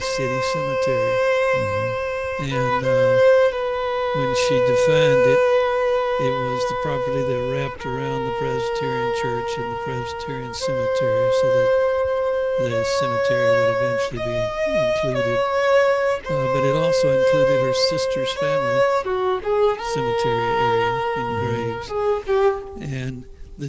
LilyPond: \new Staff \with { instrumentName = "violin" } { \time 4/4 \tempo 4 = 85 c''2.~ c''8 b'8 | c''4 b'2.~ | b'2. ais'4~ | ais'2. c''4~ |
c''2 cis''2 | dis''4. cis''4. c''4~ | c''2 cis''4 fis'8 gis'8 | ais'2. gis'8 g'8 | }